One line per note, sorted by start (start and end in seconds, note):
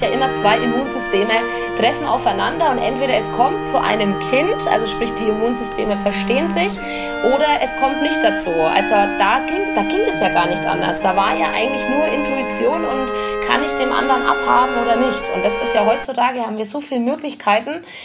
0.00 0.83 D#3
0.00 0.84 G4
0.00 10.99 A#4
0.00 0.84 D#5
0.83 1.68 A#3
0.83 2.52 F4
0.83 2.11 D5
1.68 2.53 A#2
2.12 6.75 D#5
2.52 5.90 D#3
2.52 6.75 G4
5.90 6.75 G3
6.75 7.60 A#3
6.75 7.61 D4
6.75 7.59 F5
7.60 8.45 D#4
7.60 8.46 D#4
7.60 8.43 G5
8.43 9.30 D4
8.43 9.30 F4
8.43 9.28 G#5
9.30 10.14 D#4
9.30 12.68 D#4
9.30 10.99 G5
10.14 10.98 D#3
10.99 13.52 G#3
10.99 13.50 C5
10.99 12.68 G#5
12.68 15.20 G#4
12.68 13.53 D#5
13.50 14.35 C#4
13.50 16.04 C#5
13.50 15.21 F5
14.35 15.19 C4
15.20 16.04 A#3
15.20 16.04 A#4
15.20 16.05 G5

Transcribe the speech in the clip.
ja immer, zwei Immunsysteme treffen aufeinander und entweder es kommt zu einem Kind, also sprich die Immunsysteme verstehen sich, oder es kommt nicht dazu. Also da ging, da ging das ja gar nicht anders. Da war ja eigentlich nur Intuition und kann ich dem anderen abhaben oder nicht. Und das ist ja heutzutage, haben wir so viele Möglichkeiten,